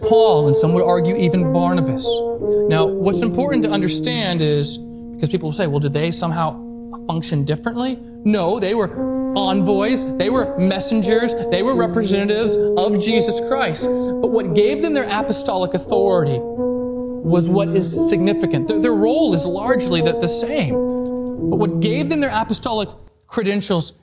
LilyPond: \new Staff \with { instrumentName = "tuba" } { \time 4/4 \tempo 4 = 87 a4 ais4 c'4 ais8 gis8 | g8 f8 dis4 ais2~ | ais1~ | ais4 c'2 cis'4 |
ais4 f8 fis8 gis4 ais4 | b4 gis4 cis'4 ais4 | b4 e4 e'4 dis'4 | cis'8 b8 ais4 b4 e4 | }